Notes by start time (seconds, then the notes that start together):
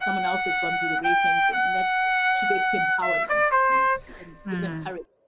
0.00 F#5
1.03 G5
1.52 F#5
3.01 E5
3.29 D5
3.51 C5